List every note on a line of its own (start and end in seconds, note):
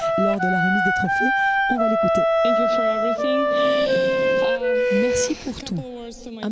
0.00 0.35 E5
0.38 1.06 F#5
1.06 1.76 G5
1.76 3.17 E5
3.17 3.87 D5
3.87 4.57 C5
4.59 5.30 B4